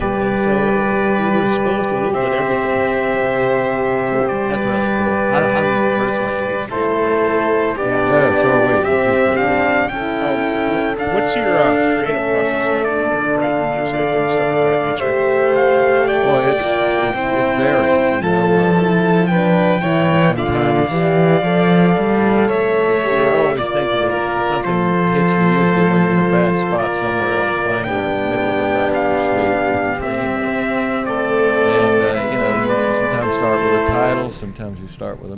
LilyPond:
<<
  \new Staff \with { instrumentName = "trumpet" } { \time 4/4 \tempo 4 = 56 d''2 e''2 | d''2~ d''16 c''4 d''8.~ | d''16 e''8 f''8 g''4 f''4 e''8. | d''8 f''4. e''8 f''8 g''4~ |
g''4 a''4 g''4 f''4~ | f''4 e''4 d''4 c''4~ | c''4 d''4 g''4 f''4 | e''4 d''4 e''8 d''8 c''4 | }
  \new Staff \with { instrumentName = "violin" } { \time 4/4 b'2 c''2~ | c''16 b'2 a'4 g'8.~ | g'4~ g'16 a'2~ a'8.~ | a'4 d''4 c''4 d''4 |
c''4 a'4 b'8 cis''8 d''4~ | d''4 cis''4 d''8 ais'8 a'4~ | a'4 ais'4 g'2~ | g'4 a'4 b'4 a'4 | }
  \new Staff \with { instrumentName = "horn" } { \time 4/4 g'1~ | g'2~ g'16 e'4 d'8.~ | d'16 c'8 d'8 e'4 d'4 cis'8. | d'4 a'4 g'4. f'8 |
e'4 f'8 e'8 d'8 e'8 f'8 g'8 | a'4. g'8 f'2~ | f'2 d'2 | c'2 b4 e'4 | }
  \new Staff \with { instrumentName = "cello" } { \time 4/4 g2 c'4 c4 | g2~ g16 a4 b8.~ | b16 c'4 cis'4 d'4 a8.~ | a16 d4.~ d16 a4. ais8 |
c'4 f4. e8 d8 e8 | f8 g8 a4 ais4 f4~ | f4 ais4 b2 | c'4 a4 gis4 a4 | }
>>